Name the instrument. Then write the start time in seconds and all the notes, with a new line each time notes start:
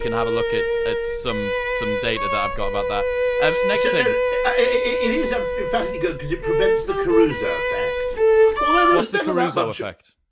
viola
0.00 A#4
1.28 B4
2.15 C#5
2.57 B4
6.42 A4
6.87 G4
7.09 A4
7.29 B4
8.16 A4
8.56 D5